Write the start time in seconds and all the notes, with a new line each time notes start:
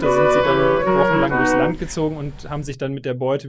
0.00 B3 F#4 B4 D5
0.42 E3 G4 C#5
0.82 F#3 F#4 A#4
1.09 E4
1.29 B2 D#4 F#4 B4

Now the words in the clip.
Da sind sie dann wochenlang durchs Land gezogen und haben sich dann mit der Beute